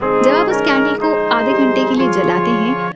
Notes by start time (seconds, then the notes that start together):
0.00 G#3 C4 D#4 G#4
0.49 C#4 A#4
0.99 D#4 G#4 C5
1.45 G3
1.96 F3 F4 C#5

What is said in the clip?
जब आप उस कैंडल को आधे घंटे के लिए जलाते हैं